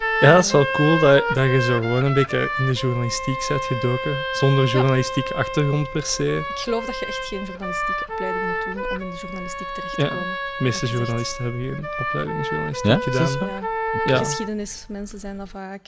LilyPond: \new Staff \with { instrumentName = "oboe" } { \time 4/4 \tempo 4 = 132 a'4 c''4. ais'8 c''4 | f''8 e''8 d''4 c''2~ | c''1~ | c''4.~ c''16 cis''4 c''4~ c''16~ |
c''8. d''4 a'4. b'8 cis''16~ | cis''1~ | cis''2 d''4 a'4 | b'2 a'2 | }